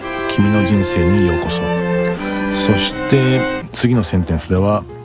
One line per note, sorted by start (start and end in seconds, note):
0.00 0.36 E4
0.00 0.36 G4
0.00 1.45 C5
0.00 0.72 G5
0.36 0.72 C4
0.36 0.73 E4
0.72 1.45 F4
0.72 1.46 F4
0.72 2.17 A5
1.45 2.17 F3
1.45 2.17 A4
1.45 1.79 D5
1.79 2.15 C5
2.17 2.88 G3
2.17 2.89 D4
2.17 2.92 B4
2.17 2.91 G5
2.88 3.60 C4
2.88 3.61 D#4
2.88 3.62 C5
2.88 3.62 F#5